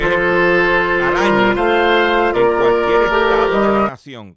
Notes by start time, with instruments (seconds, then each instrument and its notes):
0.00 bassoon F3, clarinet F4, oboe A4, flute C5
1.16 bassoon G3, oboe A#4
1.55 bassoon A3, oboe C5, flute F5
2.33 bassoon A#3, oboe A#4, flute D5
3.09 bassoon A3, clarinet G4
3.51 bassoon G3, flute D#5